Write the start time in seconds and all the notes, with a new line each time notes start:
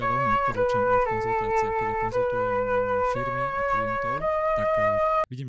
0.00 C#5
0.55 B4
1.05 A4
2.11 B4
3.14 C#5
4.20 D#5